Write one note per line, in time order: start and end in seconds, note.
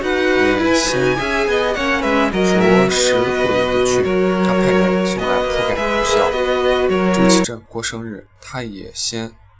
0.00 0.59 D#4
0.00 0.57 F#4
0.00 1.17 B4
0.00 0.60 F#5
0.58 0.87 E4
0.64 1.73 G#5
0.89 1.18 D#4
0.89 1.16 F#4
1.16 1.47 C#4
1.16 1.73 G#4
1.16 1.47 E5
1.47 1.75 B3
1.47 1.76 D#5
1.73 2.03 A#3
1.73 2.32 C#4
1.73 2.00 C#5
1.73 2.02 F#5
2.00 2.31 G#3
2.00 2.29 B4
2.00 2.30 E5
2.32 2.88 F#3
2.32 5.74 F#4
2.32 2.88 A#4
2.32 2.60 D#5
2.60 2.88 E5
2.88 3.45 B3
2.88 4.02 B4
2.88 4.03 D#5
3.45 4.03 B2
4.03 5.17 F#3
4.03 5.18 A#4
4.03 5.18 C#5
5.17 5.44 B3
5.17 6.89 B4
5.17 5.75 D#5
5.44 5.73 A#3
5.76 6.04 G#3
5.76 6.33 G#4
5.76 6.30 E5
6.04 6.31 A#3
6.30 6.88 B3
6.30 7.17 F#4
6.30 6.88 D#5
6.89 7.45 F#3
6.89 7.45 A#4
6.89 7.45 C#5
7.17 7.45 E4